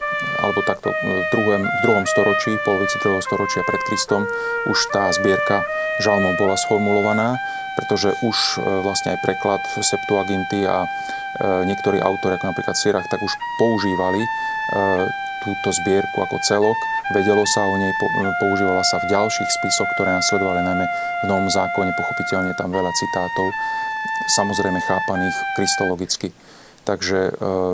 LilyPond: \new Staff \with { instrumentName = "trumpet" } { \time 4/4 \tempo 4 = 74 d''4 dis''4 f''8 dis''8 d''4 | c''4 ais'4 d''4 dis''4 | f''4 g''2.~ | g''1 |
gis''8 ais''4 a''4 g''4.~ | g''8 a''8 g''8 a''4 f''4.~ | f''1 | ais''4 a''2 g''4 | }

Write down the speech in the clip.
alebo takto v druhom, v druhom storočí, polovici druhého storočia pred Kristom, už tá zbierka žalmov bola sformulovaná pretože už e, vlastne aj preklad Septuaginty a e, niektorí autori, ako napríklad Sirach, tak už používali e, túto zbierku ako celok. Vedelo sa o nej, používala sa v ďalších spisoch, ktoré nasledovali najmä v Novom zákone, pochopiteľne tam veľa citátov, samozrejme chápaných kristologicky. Takže